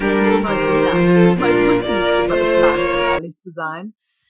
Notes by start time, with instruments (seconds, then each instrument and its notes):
0.00 cello G3, viola D4, violin G4 A#4
0.23 violin A4
0.42 cello D#3, viola G4, violin A#4 C5
0.91 cello F3, viola F4
1.14 violin A4
1.37 cello A#2, viola D4, violin F4 A#4
1.81 cello A#3, viola F4, violin A#4 D5
2.28 cello A3, violin C5
2.75 cello A#3, violin C#5
2.97 violin A#4